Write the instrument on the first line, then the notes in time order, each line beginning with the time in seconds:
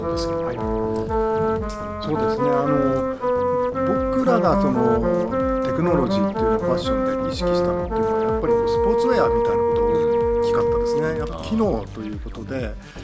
bassoon
0.00 E3
0.54 A2
1.07 A3
1.60 G#3
2.13 A3
2.36 B3
2.63 C4
3.20 B3
3.72 C4
4.25 F3
4.50 G3
4.73 A3
5.01 F3
5.30 C4
5.81 F3
6.07 G3
6.33 A3
6.60 F3
6.83 C4
7.39 F3
7.89 A3
8.45 A#3